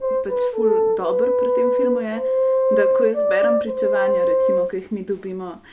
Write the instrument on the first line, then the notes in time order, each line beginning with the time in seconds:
horn
0.00 C5
0.28 B4
0.52 A4
1.01 B4
2.12 C5
3.13 D5
3.67 C5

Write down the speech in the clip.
pač ful dobro pri tem filmu je, da ko jaz berem pričevanja, recimo, ki jih mi dobimo